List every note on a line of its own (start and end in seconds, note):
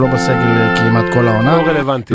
0.00 1.83 F3
0.00 0.92 C4
0.00 1.39 A4
0.00 0.92 F5
0.92 1.38 F4
0.92 1.83 C5
1.40 1.83 D#4
1.40 1.83 G4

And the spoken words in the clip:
לא בסגל אה, כמעט כל העונה. לא רלוונטי.